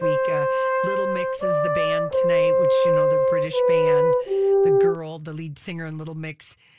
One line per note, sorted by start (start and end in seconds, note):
0.00 1.39 C5
1.39 2.10 D5
2.11 3.52 C5
3.52 4.22 B4
4.26 4.95 G4